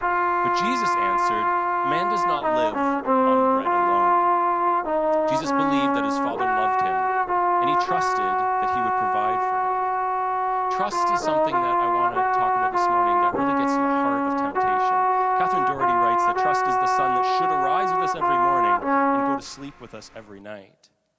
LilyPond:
\new Staff \with { instrumentName = "trombone" } { \time 4/4 \tempo 4 = 99 f'1 | dis'8 cis'8 c'4 f'2 | dis'4 cis'4. fis'4. | f'4 fis'2.~ |
fis'2 f'8 dis'8 f'4 | fis'4 f'4 cis'2 | fis'2 f'4 fis'4~ | fis'2 f'4 cis'4 | }